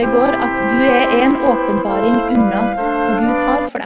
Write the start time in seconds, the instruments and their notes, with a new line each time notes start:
0.00 bassoon C3, clarinet E4, oboe G4, flute C5
0.97 bassoon C4
1.40 bassoon B3
1.84 bassoon A3, oboe C5, flute F5
2.33 bassoon G3, oboe B4
2.76 bassoon A3, clarinet D4, oboe C5
3.21 bassoon B3, oboe D5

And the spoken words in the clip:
i går at du er en åpenbaring unna hva Gud har for